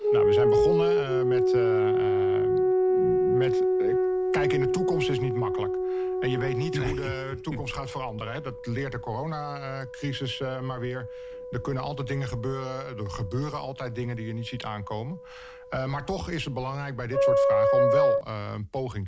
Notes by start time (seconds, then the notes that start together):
0.00 G#4
1.06 F#4
7.48 B4
17.12 C#5